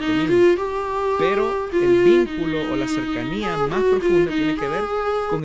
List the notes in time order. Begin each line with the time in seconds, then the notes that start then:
0.00 D#4
0.28 F4
0.56 G4
1.72 F4
2.25 D#4
3.42 G#4
3.71 F#4
4.01 F4
4.28 D#4
4.57 G#4